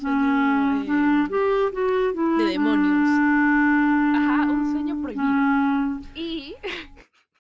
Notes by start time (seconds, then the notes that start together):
0.00 C#4
0.85 D4
1.29 G4
1.72 F#4
2.13 E4
2.52 D4
5.14 C#4